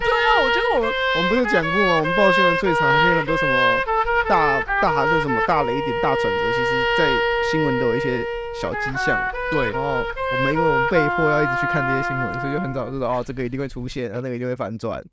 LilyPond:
\new Staff \with { instrumentName = "oboe" } { \time 4/4 \tempo 4 = 148 ais'2 c''4. gis'8 | cis''4 c''4. ais'4. | c''4. a'8 ais'8 a'4 g'8 | ais'4 a'8 ais'2~ ais'8~ |
ais'1~ | ais'4. gis'8 fis'4 b'4 | ais'4 c''4 ais'4 f'4~ | f'1 | }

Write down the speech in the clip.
对啊，我觉得我 我们不是讲过吗？我们报新闻最常有很多什么大大的什么大雷点、大转折，其实在新闻都有一些小迹象嘛。对，然后。我们因为我们被迫要一直去看这些新闻，所以就很早就知道哦，这个一定会出现，然后那个一定会反转。